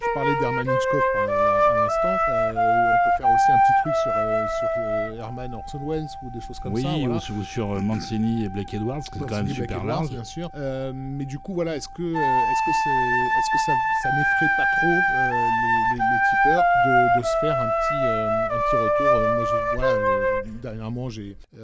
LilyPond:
\new Staff \with { instrumentName = "flute" } { \time 4/4 \tempo 4 = 94 ais'4 c''4 d''4 e''4 | f''4 g''4 e''2 | g''1~ | g''1~ |
g''2. a''4~ | a''2 g''2 | a''4 g''4 f''4 e''4~ | e''4 d''2 c''4 | }